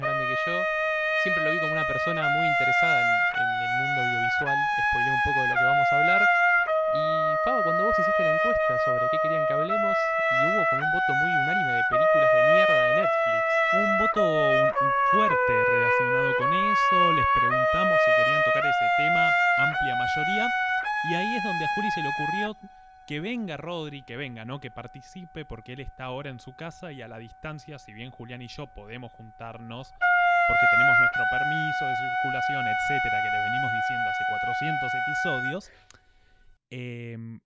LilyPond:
\new Staff \with { instrumentName = "trumpet" } { \time 4/4 \tempo 4 = 54 dis''2 f''4 fis''4 | gis''4 f''4 dis''2~ | dis''8. e''4 fis''4 dis''4 e''16~ | e''8. dis''8 cis''8 b'4 cis''4 dis''16~ |
dis''8. f''4 fis''4 gis''4~ gis''16~ | gis''16 fis''2.~ fis''8.~ | fis''2. f''4 | fis''1 | }